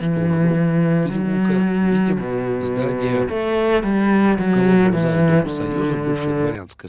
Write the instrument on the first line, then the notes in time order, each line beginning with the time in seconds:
cello
0.00 E3
1.09 F#3
2.19 B2
3.29 A3
3.83 G3
4.38 F#3
4.92 E3
5.45 D3